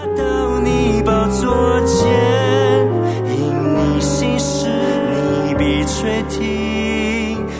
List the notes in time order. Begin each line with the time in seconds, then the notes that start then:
0.01 G#4
1.46 A#4
2.42 G#4
2.90 F4
3.14 F#4
3.39 F4
3.63 D#4
3.87 C#4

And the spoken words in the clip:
到你宝座前，因你心事，你必垂听